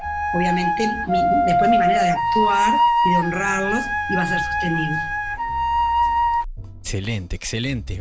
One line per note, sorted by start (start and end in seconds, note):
0.00 1.07 G#5
1.08 2.14 F5
2.14 3.21 A#5
3.21 5.36 G#5
5.37 6.44 A#5